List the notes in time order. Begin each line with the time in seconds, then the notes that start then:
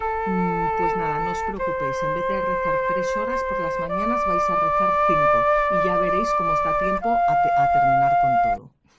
0.00 A4
1.58 C5
3.88 D5
7.01 F5